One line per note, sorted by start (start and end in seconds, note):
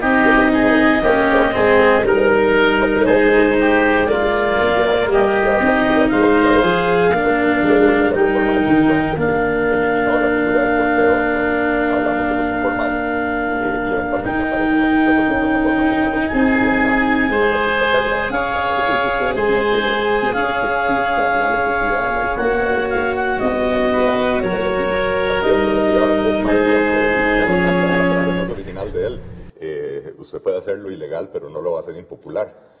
0.00 1.02 C4
0.00 1.02 D#4
0.00 0.51 G4
0.00 2.04 D#5
0.53 1.03 G#4
1.02 1.53 A#3
1.02 1.51 C#4
1.02 1.53 G4
1.51 2.03 G#3
1.51 2.02 C4
1.51 2.05 G#4
2.03 3.04 G3
2.03 4.07 D#4
2.03 3.04 A#4
2.03 3.05 A#4
3.04 4.59 G#3
3.04 3.56 G#4
3.04 4.06 C5
3.60 4.11 G4
4.06 5.60 A#3
4.06 5.12 F4
4.06 5.08 D5
4.61 5.06 A#3
5.06 5.57 G3
5.06 6.11 G4
5.06 6.08 D#5
5.60 6.11 C4
5.60 6.62 D#4
6.08 6.62 G#3
6.08 7.10 C5
6.08 8.12 F5
6.62 7.11 F3
6.62 7.13 G#4
7.10 7.62 A#3
7.10 8.14 D4
7.10 16.25 A#4
7.62 8.13 G#3
8.13 8.64 G3
8.13 9.16 D#4
8.13 9.16 G5
8.66 9.16 D#3
9.16 14.24 A#3
9.16 14.24 D4
9.16 14.24 F5
14.24 17.29 D#4
14.24 15.27 D#4
14.24 16.27 G5
15.27 16.29 C#4
16.27 17.29 C4
16.27 17.30 G#4
16.27 18.31 G#5
17.29 18.29 G#3
17.29 22.37 G#4
17.29 18.32 C5
18.29 19.31 C#4
18.29 19.34 C#5
18.29 19.32 F5
19.35 20.34 G#3
19.35 20.35 C5
19.35 20.33 G#5
20.33 22.37 C#4
20.33 23.91 C#5
20.33 22.36 F5
22.36 23.39 A#3
22.36 25.43 F#4
22.36 22.86 F#5
22.89 23.14 F5
23.15 23.39 F#5
23.39 24.43 B3
23.39 24.40 D#5
23.91 24.42 B4
24.40 25.43 F#3
24.40 26.46 A#4
24.40 25.42 C#5
25.42 26.44 G3
25.42 27.46 D#4
25.42 26.43 D#5
26.44 27.45 G#3
26.44 28.49 G#4
26.44 27.46 C5
27.45 28.47 F3
27.45 28.47 C#4
27.45 28.50 C#5